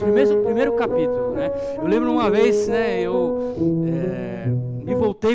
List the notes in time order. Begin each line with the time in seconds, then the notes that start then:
0.00 G#3
0.44 A#3
0.89 B3
1.34 C#4
1.77 D#4
2.21 G#3
2.67 A#3
3.10 B3
3.57 E3
4.00 F#3
4.44 B2
4.87 B3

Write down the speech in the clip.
primeiro, primeiro capítulo, né? Eu lembro uma vez, né? Eu é, me voltei